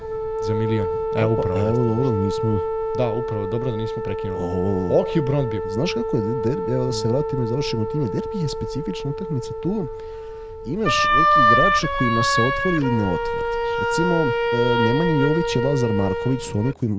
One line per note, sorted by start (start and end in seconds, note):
0.00 10.82 A4
10.85 11.82 D5
11.82 12.80 C#5
12.81 16.73 A#4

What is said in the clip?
za milion. Evo Pa, upravo. evo dobro, nismo... Da, upravo, dobro da nismo prekinuli. Ovo, Ohi u Brondbiju. Znaš kako je derbi, evo da se vratimo i završimo time, derbi je specifična utakmica tu, imaš neki igrače kojima se otvori ili ne otvori. Znaš, recimo, e, Nemanja Jović i Lazar Marković su oni koji